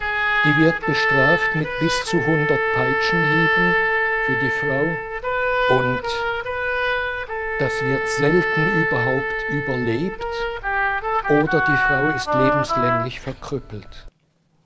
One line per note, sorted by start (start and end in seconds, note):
0.00 0.81 G#4
0.81 1.63 A4
1.63 2.04 B4
2.05 5.22 A4
5.22 6.03 B4
6.03 6.43 A#4
6.45 7.26 B4
7.27 10.19 A4
10.19 10.59 A#4
10.62 11.02 G4
11.02 11.22 A4
11.23 11.43 G4
11.45 12.25 F#4
12.25 12.65 D4
12.68 13.09 E4